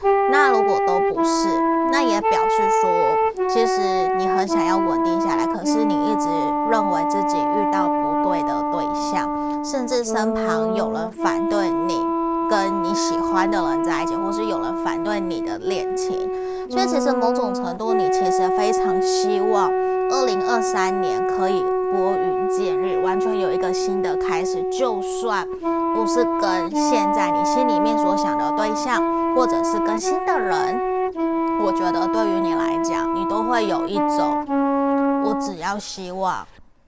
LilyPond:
\new Staff \with { instrumentName = "saxophone" } { \time 4/4 \tempo 4 = 54 g'4 e'4 a'4 fis'4 | e'4 d'2.~ | d'4 a4 e'2~ | e'2 fis'4 b4 |
fis'1~ | fis'2. e'4 | d'2 e'4 fis'4 | e'2~ e'8 d'8 cis'4 | }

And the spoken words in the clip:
那如果都不是，那也表示说，其实你很想要稳定下来，可是你一直认为自己遇到不对的对象，甚至身旁有人反对你跟你喜欢的人在一起，或是有人反对你的恋情。所以其实某种程度，你其实非常希望。二零二三年可以拨云见日，完全有一个新的开始。就算不是跟现在你心里面所想的对象，或者是跟新的人，我觉得对于你来讲，你都会有一种，我只要希望